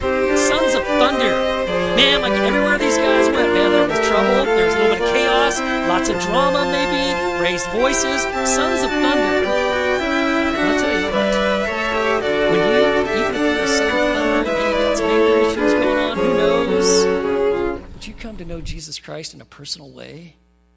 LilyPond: <<
  \new Staff \with { instrumentName = "violin" } { \time 4/4 \tempo 4 = 108 c''4. d''8 dis''4 d''4~ | d''4 c''4 d''4 e''4 | f''4 g''2 a''4~ | a''2 g''4 a''4~ |
a''4 g''2 fis''4 | e''2 d''4. e''8 | fis''2 e''8 d''8 cis''4 | b'4 cis''4 a'4 gis'4 | }
  \new Staff \with { instrumentName = "violin" } { \time 4/4 g'4 c''8 b'8 c''2 | b'4 a'8 g'8 f'4 ais'4 | a'4 d''4 c''2~ | c''2. e''4 |
d''2 e''4. d''8~ | d''4 cis''4 a'2 | d''4. cis''8 b'4 a'4 | gis'8 fis'8 gis'4 fis'4. f'8 | }
  \new Staff \with { instrumentName = "cello" } { \time 4/4 dis'8 f'8 g'2 gis'4 | g'8 f'8 e'4 d'4 g'4 | f'2 e'4 f'4~ | f'2 g'2 |
fis'4 g'8 fis'8 e'4 fis'8 a'8 | b'4 a'8 g'8 fis'4. g'8 | a'4 d'4 e'2 | f'8 fis'8 cis'2. | }
  \new Staff \with { instrumentName = "bassoon" } { \time 4/4 c'8 d'8 dis'8 d'8 c'4 f4 | g4 a4 ais4 a8 g8 | a4 ais4 c'4 f4~ | f4 f'4 e'4 c'4 |
d'4 b4 cis'4 d'4 | g4 a4 d2 | d'8 cis'8 b8 a8 gis4 a4 | d'4 f4 fis4 cis4 | }
>>